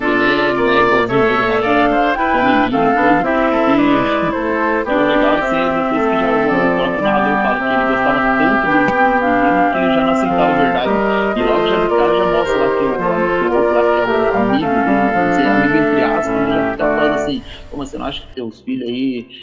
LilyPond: <<
  \new Staff \with { instrumentName = "flute" } { \time 4/4 \tempo 4 = 111 d''2 e''4 f''4 | g''4 f''4 e''4 d''4 | c''4 d''4 e''2 | d''2 e''2 |
g''4 f''4 e''4 f''4 | dis''2 d''4 c''4~ | c''4 d''4 e''8 f''16 g''16 f''4~ | f''4 e''2 d''4 | }
  \new Staff \with { instrumentName = "oboe" } { \time 4/4 a'4 d''4 cis''4 d''8 c''8 | b'4 a'4 g'8 a'8 b'4 | a'4 g'2 a'4~ | a'4 g'2.~ |
g'2. a'4 | ais'4 c''4 ais'2 | a'4 ais'2 a'4~ | a'2~ a'8 g'8 fis'4 | }
  \new Staff \with { instrumentName = "clarinet" } { \time 4/4 f'2 a'2 | e'8 d'8 c'8 d'8 e'2~ | e'4 d'4 c'2~ | c'4 b4 c'2 |
d'8 c'8 d'4 c'2 | g'4 f'2 g'4 | f'2 g'4 cis'4 | d'2 cis'4 a4 | }
  \new Staff \with { instrumentName = "bassoon" } { \time 4/4 d'4 ais4 a4 d'4 | e'4 a8 b8 c'4 gis4 | a4 b4 c'4 a4 | f4 g4 c2 |
b2 c'4 f4 | g4 a4 ais4 dis4 | f4 ais4 a8 g8 a8 g8 | f8 g8 a4 a,4 d4 | }
>>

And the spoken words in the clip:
nenê não é igualzinho ele, né? É são neguinho, tudo. E, e o legal assim, é depois que já o próprio narrador fala que ele gostava tanto dos meninos que ele já não aceitava a verdade. E logo já de cara já mostra lá que o, tem outro lá que é o amigo dele, né? Você amigo entre aspas, né? Já fica falando assim, como você não acha que teus filhos aí